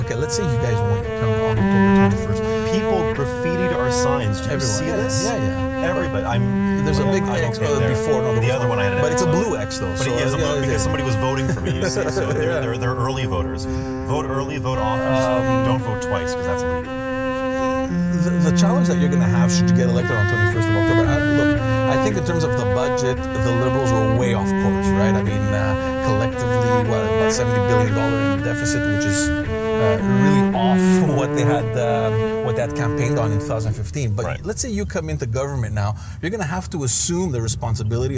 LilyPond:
\new Staff \with { instrumentName = "cello" } { \time 4/4 \tempo 4 = 57 ais4 a8 g8 a4 b4 | c'2 g4 a4 | b4 c'2 c4~ | c2 c'4 b4 |
c'4 f2 f'8 e'8 | d'8 c'8 b4 c'4 g4 | c'4 b8 a8 b8 cis'8 d'4 | a8 g8 fis8 d8 a4 d4 | }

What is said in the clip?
Okay, let's say you guys win. Okay, on, on October twenty first. People graffitied our signs. Do you Everyone. see Yeah, this? yeah, yeah. Everybody. I'm. There's a big I'm X okay uh, before. No, there the other one I had an but X it's a blue. X though. But so, it is a blue yeah, because somebody was voting for me. You see, so they're, they're they're early voters. Vote early, vote often. Um, don't vote twice because that's illegal. The, the challenge that you're going to have should you get elected on 21st of October. I, look, I think in terms of the budget, the Liberals were way off course, right? I mean, uh, collectively, what about 70 billion dollar in deficit, which is uh, really off what they had um, what they had campaigned on in 2015. But Right. let's say you come into government now, you're going to have to assume the responsibility